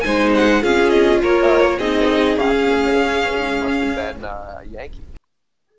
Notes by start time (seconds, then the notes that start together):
0.00 G#3 D#4 C5 G#5
0.34 F#5
0.61 C#4 F4 G#4 F5
0.89 D#5
1.21 A#3 A#4 C#5
1.76 C4 D#4 G#4 D#5
2.39 C#4 F5